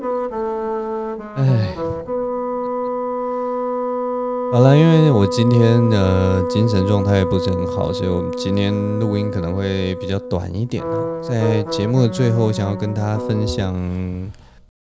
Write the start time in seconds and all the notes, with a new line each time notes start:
0.00 B3
0.30 A3
1.17 G#3
1.45 F#3
1.74 E3
2.04 B3
10.76 E3
11.38 D#3
11.64 E3
11.93 F#3
13.11 B2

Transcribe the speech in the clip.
哎。好了，因为我今天的精神状态不是很好，所以我们今天录音可能会比较短一点哦。在节目的最后，我想要跟大家分享